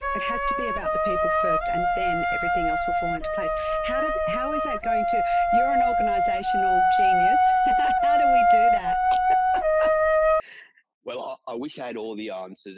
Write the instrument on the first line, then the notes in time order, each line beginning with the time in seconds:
flute
0.01 C#5
0.81 D#5
1.60 F5
3.20 D#5
4.82 F5
6.40 F#5
7.99 F5
8.81 F#5
9.61 D#5